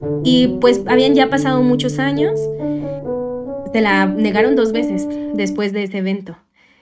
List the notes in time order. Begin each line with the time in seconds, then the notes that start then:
0.01 D3
0.22 E3
0.42 F#3
0.63 G3
0.87 A3
1.29 D3
2.16 A3
2.59 D4
2.82 C#4
3.04 B3
3.45 C#4
3.88 D4
4.34 A3
4.73 D4